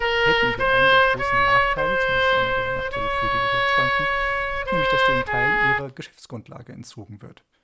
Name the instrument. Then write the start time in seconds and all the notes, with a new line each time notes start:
oboe
0.00 A#4
0.58 C5
1.18 C#5
1.77 C5
2.91 C#5
4.66 C5
5.26 G#4